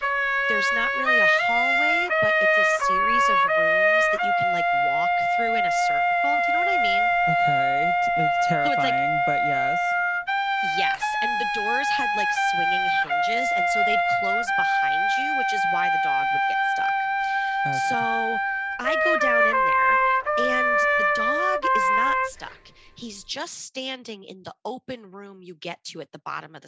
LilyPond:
\new Staff \with { instrumentName = "trumpet" } { \time 4/4 \tempo 4 = 86 cis''4. dis''8 f''4 dis''4 | cis''4 dis''4 f''2~ | f''1~ | f''2~ f''8. g''4 gis''16~ |
gis''4.~ gis''16 g''4 f''4~ f''16~ | f''8. g''2.~ g''16~ | g''2. dis''8 d''8 | c''4 d''2 c''4 | }